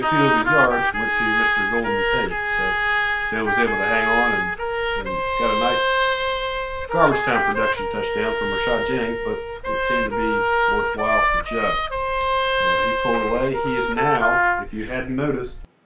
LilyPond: \new Staff \with { instrumentName = "oboe" } { \time 4/4 \tempo 4 = 131 dis'4 f'8 g'8 gis'2 | ais'4 gis'2~ gis'8 g'8 | gis'2 ais'4 c''4~ | c''2. ais'8 gis'8 |
g'8 c''8 ais'2.~ | ais'4 c''4 ais'2 | d''4 dis''4 c''2~ | c''4. ais'4 a'8 f'4 | }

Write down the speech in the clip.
a few of his yards went to Mr. Golden Tate. So Joe was able to hang on and, and got a nice garbage time production touchdown from Rashad Jennings, but it seemed to be worthwhile for Joe. Uh, he pulled away. He is now, if you hadn't noticed,